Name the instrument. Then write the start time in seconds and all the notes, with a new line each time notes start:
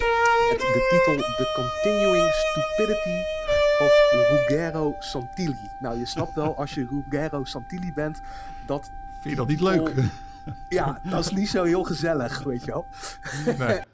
violin
0.00 A#4
0.59 C5
1.19 D#5
3.47 D5
4.62 G5